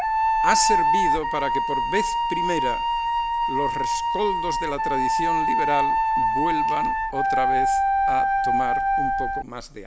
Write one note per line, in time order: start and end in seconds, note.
0.00 1.18 A5
1.21 4.74 A#5
4.76 7.10 A5
7.10 9.42 G5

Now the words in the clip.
ha servido para que por vez primera los rescoldos de la tradición liberal vuelvan otra vez a tomar un poco más de